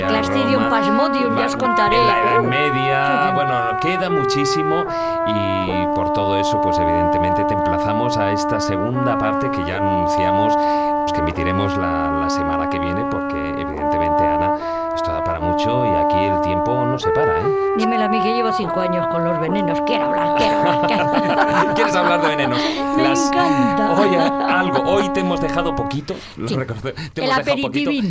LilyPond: \new Staff \with { instrumentName = "trombone" } { \time 4/4 \tempo 4 = 74 cis'2 f'4 fis'4~ | fis'4 g'4 e'4 d'4~ | d'2. cis'4 | d'2 cis'2~ |
cis'4 d'4 e'4 d'4~ | d'4 a'8 g'8 fis'4 e'4 | d'1 | cis'1 | }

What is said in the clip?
El Clastidium Pasmodium, ya os contaré. la Edad uh. Media. Bueno, queda muchísimo. Y por todo eso, pues evidentemente te emplazamos a esta segunda parte que ya anunciamos que emitiremos la, la semana que viene, porque evidentemente, Ana, esto da para mucho y aquí el tiempo no se para, ¿eh? Dímelo a mí que llevo cinco años con los venenos. Quiero hablar, quiero hablar. ¿Quieres hablar de venenos? Me encanta. Oye, algo. Hoy te hemos dejado poquito. el aperitivo.